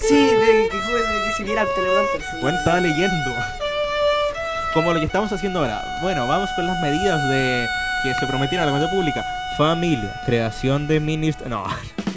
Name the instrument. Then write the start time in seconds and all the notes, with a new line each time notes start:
violin
0.02 A4
0.70 E5
1.46 C#5
2.19 F#5
3.59 D5
4.34 E5
5.09 F#5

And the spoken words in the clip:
Sí, de que, de que siguiera el teleprompter, sí. Weón estaba leyendo. Como lo que estamos haciendo ahora. Bueno, vamos con las medidas de que se prometieron a la cuenta pública. Familia, creación de ministros. No.